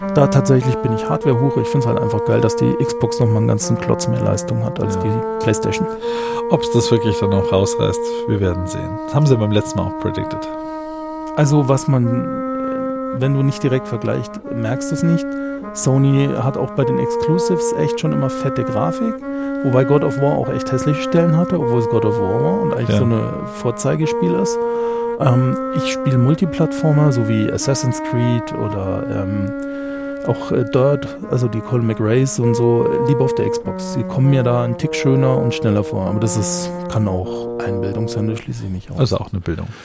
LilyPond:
\new Staff \with { instrumentName = "bassoon" } { \time 4/4 \tempo 4 = 50 g8 a8 ais2 f4 | a4 ais2 dis'4~ | dis'2 c'4 gis4 | cis'4 gis4 ais4 c'4 |
cis'4 c'4 ais4 gis4 | ais4 c'4 cis'4 dis'4 | cis'2 gis4 ais4 | fis8 f8 dis4 f4 ais,4 | }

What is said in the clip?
da tatsächlich bin ich Hardware-Huch. Ich finde es halt einfach geil, dass die Xbox nochmal einen ganzen Klotz mehr Leistung hat als ja. die Playstation. Ob es das wirklich dann auch rausreißt, wir werden sehen. Das haben sie beim letzten Mal auch predicted. Also was man, äh, wenn du nicht direkt vergleicht, merkst du es nicht. Sony hat auch bei den Exclusives echt schon immer fette Grafik, wobei God of War auch echt hässliche Stellen hatte, obwohl es God of War war und eigentlich ja. so eine Vorzeigespiel ist. Ähm, ich spiele Multiplattformer, so wie Assassin's Creed oder ähm, auch äh, Dirt, also die Colin McRae's und so, lieber auf der Xbox. Sie kommen mir da einen Tick schöner und schneller vor. Aber das ist, kann auch Einbildung sein, das schließe ich nicht aus. Also auch eine Bildung.